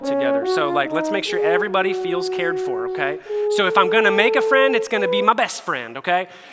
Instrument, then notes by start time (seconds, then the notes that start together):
horn
0.01 C#4
0.41 F#4
0.60 F4
0.82 D#4
1.25 G#4
1.66 F#4
3.25 G#4
3.63 A4
4.91 B4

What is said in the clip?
together. So, like, let's make sure everybody feels cared for, okay? So, if I'm to make a friend, it's to be my best friend, okay?